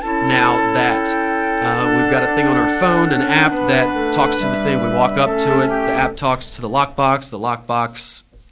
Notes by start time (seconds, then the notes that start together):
0.00 C#4 E4 A4 A5
0.89 G5
1.76 D4 F#5
3.06 C#4
3.49 B3 B4
3.93 A3
4.38 G3 E5
5.25 A3 C#4 A4
5.69 G4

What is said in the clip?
now that uh, we've got a thing on our phone, an app that talks to the thing. We walk up to it, the app talks to the lockbox, the lockbox